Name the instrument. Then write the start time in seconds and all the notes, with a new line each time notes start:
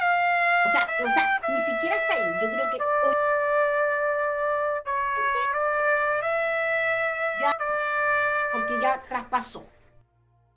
trumpet
0.00 F5
0.87 E5
1.05 G5
1.42 E5
2.79 D5
4.85 C#5
5.53 D5
6.21 E5
7.59 D5